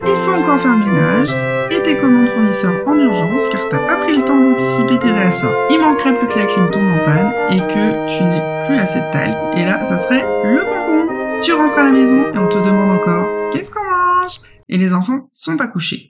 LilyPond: <<
  \new Staff \with { instrumentName = "trumpet" } { \time 4/4 \tempo 4 = 141 c''2 d''4 e''4 | d''2~ d''8. e''4~ e''16~ | e''8. d''4 e''2 f''16~ | f''4.~ f''16 cis''8 c''8 d''4 dis''16~ |
dis''8. f''4 g''2~ g''16~ | g''1 | f''2 dis''4 d''4 | dis''4 c''2. | }
  \new Staff \with { instrumentName = "horn" } { \time 4/4 a'2 b'4 c''4 | b'2.~ b'8. a'16~ | a'4~ a'16 g'2~ g'8 a'16~ | a'8. c''4 ais'2~ ais'16~ |
ais'1~ | ais'2. c''4~ | c''4 ais'8 gis'8 g'8 a'8 ais'4~ | ais'4 gis'2. | }
  \new Staff \with { instrumentName = "trombone" } { \time 4/4 c'4 f'2 g'4~ | g'2~ g'8. e'8 d'8 c'16~ | c'8. d'4 c'2~ c'16~ | c'8. f'2. dis'16~ |
dis'4~ dis'16 d'8 dis'2~ dis'16~ | dis'1~ | dis'4 d'4 dis'4 f'4 | g'4 dis'2. | }
  \new Staff \with { instrumentName = "tuba" } { \time 4/4 f2 e8 d8 c4 | g2~ g8. gis4 a16~ | a8. b4 c'4 c4 f16~ | f8. a4 ais4 gis4 g16~ |
g16 dis8 ais4 dis2~ dis16~ | dis2 dis'8 d'8 c'8 ais8 | gis4 ais4 c'4 ais8 gis8 | g8 dis8 gis2. | }
>>